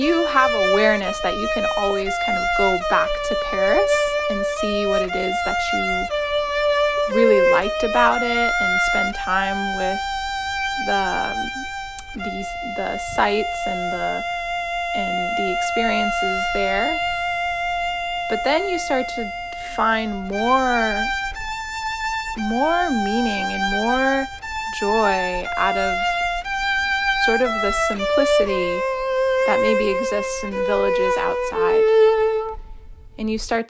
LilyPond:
\new Staff \with { instrumentName = "violin" } { \time 4/4 \tempo 4 = 59 d''4 dis''4 f''8. dis''16 d''4~ | d''8 dis''8 f''4 d''4 c''8 dis''8 | f''4 g''2. | f''1~ |
f''1 | g''4 a''4 g''2 | a''4 f''4 g''4 e''8 d''8 | c''2 b'4 a'4 | }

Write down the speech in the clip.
you have awareness that you can always kind of go back to Paris and see what it is that you really liked about it and spend time with the um, these the sights and the and the experiences there. But then you start to find more more meaning and more joy out of sort of the simplicity that maybe exists in the villages outside. And you start